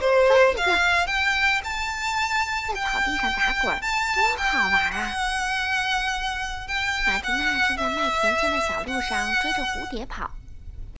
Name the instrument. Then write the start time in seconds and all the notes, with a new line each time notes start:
violin
0.00 C5
0.57 F5
1.06 G5
1.63 A5
2.74 G5
3.81 A5
4.37 G5
4.91 F#5
6.67 G5
7.23 F#5
7.77 E5
8.87 F#5